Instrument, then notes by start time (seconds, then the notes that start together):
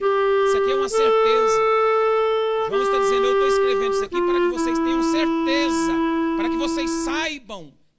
clarinet
0.00 G4
0.90 A4
2.70 G4
4.11 F4
4.52 E4